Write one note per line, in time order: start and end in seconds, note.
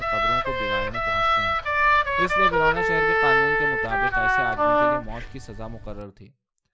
0.00 0.44 E5
0.44 0.90 C5
0.93 1.61 E5
1.65 2.05 D5
2.05 2.27 C#5
2.29 2.51 D5
2.51 2.74 A#4
2.75 3.88 A4
3.90 4.11 G4
4.11 4.56 F#4
4.56 5.01 D4